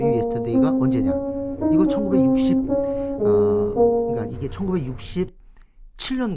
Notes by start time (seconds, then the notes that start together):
0.00 A#3
0.53 C4
1.05 C#4
1.61 D#4
1.85 C#4
2.10 C4
2.68 C#4
3.18 G#3
3.75 A#3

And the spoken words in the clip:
You, Yesterday가 언제냐? 이거 1960, 아, 그러니까 이게 1967년